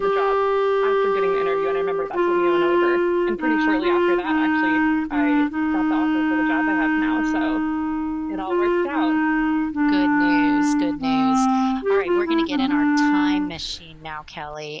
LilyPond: \new Staff \with { instrumentName = "clarinet" } { \time 4/4 \tempo 4 = 142 g'1~ | g'4 f'2. | dis'4 f'4 dis'2 | d'4 dis'2.~ |
dis'1 | f'4 dis'2 d'4~ | d'2 c'2 | g'8 f'8 e'8 d'16 c'16 d'2 | }